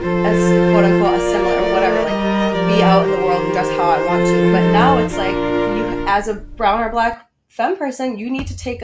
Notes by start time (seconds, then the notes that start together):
0.00 F3 F4 A4 C5
1.04 A#3 A#4 D5
1.59 A3
2.06 G3 G4 D#5
2.53 F3 D5
3.06 D#3 C5
4.07 F3 F4 A4
4.59 D#4
5.09 A#2 D4 F4 A#4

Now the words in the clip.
as quote unquote assimilate or whatever, like be out in the world and dress how I want to. But mm-hmm. now it's like you as a brown or black femme person, you need to take